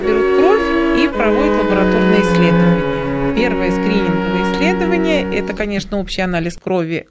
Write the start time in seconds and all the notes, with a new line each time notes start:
0.00 C#4 F#4 A#4 C#5
0.56 E4
1.11 G#3 D#4 G#4 B4
1.68 F#3
2.23 F3 C#4
2.79 C#3
3.34 F#3 F#4 A#4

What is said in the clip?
берут кровь и проводят лабораторные исследования. Первое скрининговое исследование– это, конечно, общий анализ крови,